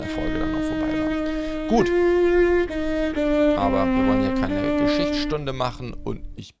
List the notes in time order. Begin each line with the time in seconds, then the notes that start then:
0.00 D#4
1.77 F4
2.69 D#4
3.15 D4
3.59 C4
4.47 D4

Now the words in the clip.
Erfolge dann auch vorbei waren. Gut. Aber wir wollen hier keine Geschichtsstunde machen und ich